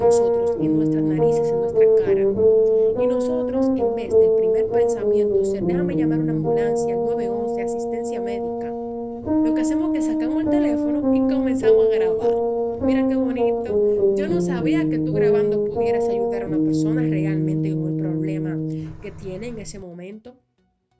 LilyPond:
\new Staff \with { instrumentName = "tuba" } { \time 4/4 \tempo 4 = 102 ais4 dis4 ais4 a8 g8 | a4 b4 c'8 ais8 a4 | ais8 gis8 g8 f8 dis4 ais4~ | ais2.~ ais8. dis'16~ |
dis'4.~ dis'16 d'4 c'4 a16~ | a8. ais4 c'4 ais8 gis8 g16~ | g16 f8 dis4 gis4 ais4~ ais16 | dis1 | }